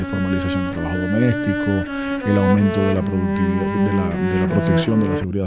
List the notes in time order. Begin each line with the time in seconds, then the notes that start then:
0.00 C#4
0.75 D4
1.86 C#4
2.21 B3
2.58 A3
2.98 G3
4.13 F#3
4.48 E3
4.86 D3